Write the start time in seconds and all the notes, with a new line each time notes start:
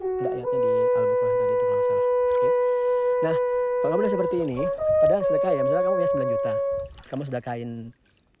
0.00 F#4
0.43 B4
4.55 C#5
4.77 D#5
5.19 C#5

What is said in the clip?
Ada ayatnya di Al-Baqarah tadi itu kalau nggak salah. Oke. Okay? Nah, kalau kamu udah seperti ini, padahal sedekah ya, misalnya kamu punya 9 juta, kamu sedekahin